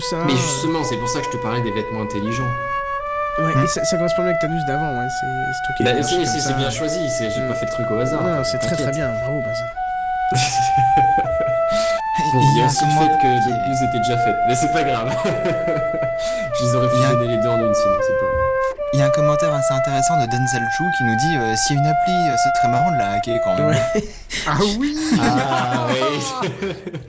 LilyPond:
\new Staff \with { instrumentName = "flute" } { \time 4/4 \tempo 4 = 80 b'2. cis''4 | d''4 e''4 fis''2~ | fis''4 e''2.~ | e''4 fis''4 g''4 e''4 |
a''4 g''4 f''2 | e''2 d''4 e''8 d''8 | c''4 d''4 e''8 f''8 g''4~ | g''4 f''2 e''4 | }